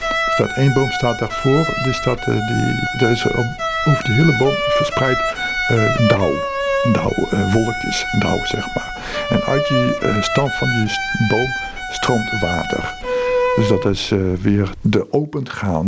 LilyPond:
\new Staff \with { instrumentName = "violin" } { \time 4/4 \tempo 4 = 138 e''4 fis''2 e''4~ | e''4 fis''2.~ | fis''16 e''4 fis''4 d''4 e''8.~ | e''16 fis''4 e''8 d''8 cis''4.~ cis''16~ |
cis''16 fis''2.~ fis''8.~ | fis''4 d''2 e''4 | fis''4 g''2 fis''4~ | fis''2 b'2 | }